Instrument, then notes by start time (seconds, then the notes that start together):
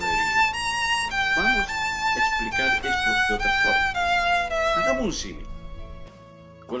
violin
0.00 A5
0.53 A#5
1.10 G5
1.67 A5
2.51 G5
2.83 F#5
3.38 G5
3.94 F5
4.49 E5